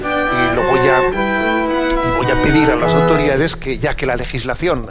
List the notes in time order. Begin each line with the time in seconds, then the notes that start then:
0.00 B3 D4 D5 G5
0.26 E4
0.56 F#3 F#4 C5 A5
1.10 G3 E4 B4 G5
1.41 A3
1.68 B3 F#5
1.95 E5
2.20 B2 D#4 F#5
2.50 A4
2.78 E3 B3 G#4 E5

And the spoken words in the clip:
y lo voy a y voy a pedir a las autoridades que ya que la legislación